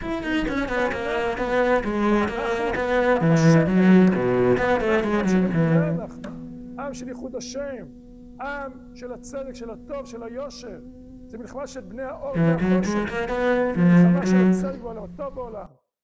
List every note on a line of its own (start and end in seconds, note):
0.01 0.23 E4
0.23 0.46 D#4
0.48 0.68 C#4
0.68 0.91 B3
0.92 1.37 A#3
1.37 1.83 B3
1.83 2.28 G#3
2.28 2.74 A#3
2.75 3.20 B3
3.20 3.66 E3
3.66 4.12 F#3
4.15 4.57 B2
4.57 4.80 B3
4.80 5.03 A3
5.03 5.24 G#3
5.24 5.46 F#3
5.53 5.96 E3
5.96 12.35 B3
12.35 12.58 E3
12.60 12.83 F#3
12.85 13.08 G#3
13.08 13.28 A#3
13.28 13.74 B3
13.75 14.21 F3
14.21 14.66 F#3